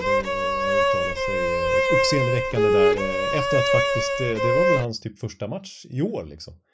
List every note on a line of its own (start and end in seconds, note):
0.00 0.23 C5
0.24 1.15 C#5
1.15 2.53 C5
2.55 2.97 G#4
2.97 4.34 C#5
4.36 4.82 C5